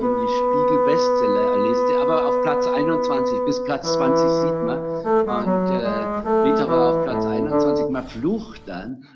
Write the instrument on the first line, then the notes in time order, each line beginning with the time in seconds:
bassoon
0.00 B3
3.83 E3
5.03 A3
5.25 G#3
5.44 F#3
5.82 G#3
6.23 A3
6.66 E3
7.08 A2
7.48 D3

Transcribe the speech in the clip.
in die Spiegel Bestsellerliste, aber auf Platz 21 bis Platz 20 sieht man. Und äh, Rita war auf Platz 21 mal Flucht dann.